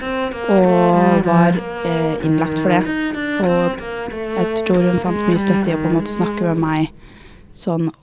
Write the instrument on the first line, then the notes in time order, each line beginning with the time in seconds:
cello
0.00 C4
0.32 A#3
0.65 A3
0.93 G3
1.23 F3
1.57 A#3
2.22 D#3
2.85 D#4
3.14 D4
3.47 C4
3.78 A#3
4.11 A3
4.75 A#3
5.06 G#3
5.36 G3
5.66 D#3
5.99 G#3